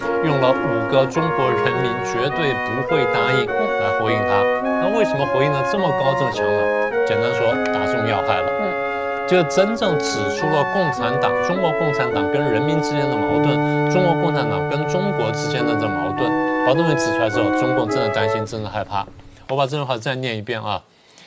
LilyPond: <<
  \new Staff \with { instrumentName = "trumpet" } { \time 4/4 \tempo 4 = 104 ais'2 cis''2 | dis''4 f''4 fis''4 dis''4 | gis''2 ais''4 gis''4 | fis''2 f''2~ |
f''4 fis''4 a''4 d''4 | e''4 fis''2.~ | fis''1 | a''4 gis''4 fis''4 e''4 | }
  \new Staff \with { instrumentName = "horn" } { \time 4/4 f'2 ais'2 | b'2 cis''4 b'4 | dis''4 cis''2 c''4 | cis''4 dis''4 cis''2~ |
cis''2. b'4 | a'1~ | a'1 | b'2 c''4 cis''4 | }
  \new Staff \with { instrumentName = "trombone" } { \time 4/4 cis'2 f'4 fis'4~ | fis'4 gis'4 fis'2~ | fis'8 dis'8 f'4 fis'8 f'8 dis'4 | ais'4 gis'2.~ |
gis'4 cis'4 fis'2 | e'4 d'2.~ | d'2. fis'4~ | fis'4 e'4 fis'4 gis'8 a'8 | }
  \new Staff \with { instrumentName = "tuba" } { \time 4/4 ais8 c'8 cis'8 c'8 ais8 gis8 fis4 | b4 ais8 gis8 ais4 b4 | c'4 cis'4 fis4 gis4 | ais4 c'4 cis'2~ |
cis'4 a8 gis8 fis4 b4 | cis'4 d'2 d4~ | d2. d'4 | dis'4 e'4 dis'4 cis'4 | }
>>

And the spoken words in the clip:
用了五个中国人民绝对不会答应来回应他。那为什么回应的这么高这么强呢？简单说，打中要害了，嗯，就真正指出了共产党、中国共产党跟人民之间的矛盾，中国共产党跟中国之间的这矛盾。把东西指出来之后，中共真的担心，真的害怕。我把这段话再念一遍啊，